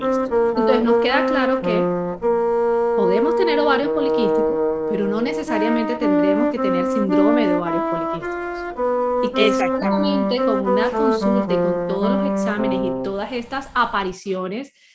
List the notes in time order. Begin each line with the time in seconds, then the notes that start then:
0.00 C4
0.30 A#3
0.53 A3
0.85 A#3
1.07 C4
1.61 F3
2.21 A#3
3.82 D#3
5.46 D#4
6.00 D4
6.55 C4
7.07 D4
7.65 E4
8.20 F4
8.75 B3
9.32 C4
9.80 G3
10.35 C4
10.63 B3
10.91 A3
11.20 G3
11.46 F3
11.99 G3
12.55 C3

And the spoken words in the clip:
esto. Entonces nos queda claro que podemos tener ovarios poliquísticos, pero no necesariamente tendremos que tener síndrome de ovarios poliquísticos. Y que solamente con una consulta y con todos los exámenes y todas estas apariciones